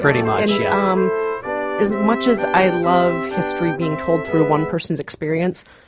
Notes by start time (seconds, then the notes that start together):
0.00 F#3 A3 A4 D5
0.24 C5
0.45 G#3 E4 B4 E5
0.92 A3 A4 C5
1.42 B3 D4 G4 D5
1.89 C4 E5
2.35 B3 D4 G5
2.81 C4 E5
3.29 B3 D4 G5
3.78 C4 E5
4.04 A4
4.27 G#3 B3 B4